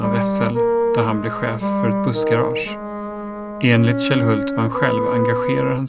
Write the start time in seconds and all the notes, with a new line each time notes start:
0.00 G3
0.53 A#3
1.07 G#3
1.59 G3
2.11 D#3
2.64 G#3
3.68 C#4
4.71 B3